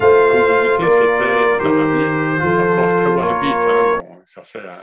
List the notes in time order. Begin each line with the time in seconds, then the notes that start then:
0.00 A3 F4 C5 F5
0.81 A#3 A#4 D5
1.58 D#3 G4 C5
2.38 F3 F4 A4
3.21 A#3 A#4 C#5